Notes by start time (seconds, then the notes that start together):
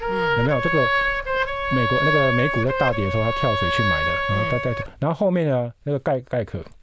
0.00 A#4
0.49 C#5
1.25 C5
1.46 C#5
2.67 C5
2.91 C#5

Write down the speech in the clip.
嗯，有没有这个美国那个美股在大跌的时候他跳水去买的？然后他带，然后后面呢那个盖盖可。